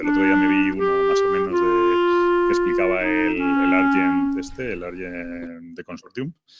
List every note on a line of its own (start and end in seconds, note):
0.00 0.74 D4
0.76 1.49 G4
1.49 2.97 F4
2.98 3.35 D#4
3.35 4.46 C#4